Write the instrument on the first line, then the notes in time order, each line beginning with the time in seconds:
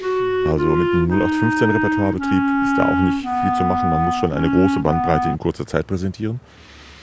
clarinet
0.00 F#4
0.55 F4
1.08 D#4
2.17 C#4
3.22 B3
4.31 C#4
4.83 B3